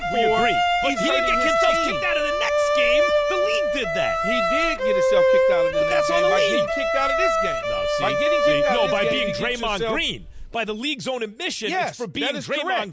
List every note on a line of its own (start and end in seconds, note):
0.00 0.95 F5
0.95 1.90 E5
1.90 3.81 D5
3.82 4.77 E5
4.78 5.72 C5
5.72 6.67 D5
6.67 7.62 E5
7.62 9.53 D5